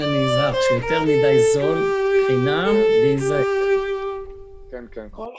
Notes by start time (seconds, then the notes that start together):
0.00 D5
0.52 C5
0.81 A#4
1.06 A4
1.60 G4
2.64 A4
3.19 G4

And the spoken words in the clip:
אני נזהר, כשיותר מדי זול, חינם, כן. להיזהר. כן, כן. כל